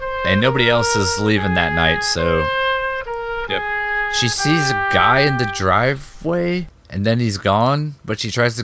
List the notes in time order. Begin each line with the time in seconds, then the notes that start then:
0.00 C5
0.43 A#4
1.36 G#4
2.17 C5
3.06 A#4
3.48 G#4
4.37 G4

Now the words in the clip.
Uh, and nobody else is leaving that night, so yep. she sees a guy in the driveway and then he's gone, but she tries to